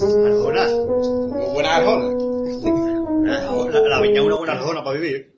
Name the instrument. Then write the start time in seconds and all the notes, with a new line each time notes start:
tuba
0.00 G#3
0.43 A#3
0.87 B3
1.30 C#4
1.73 B3
2.64 E4
3.05 D#4
3.28 C#4
3.49 B3
3.71 A3
3.96 G#3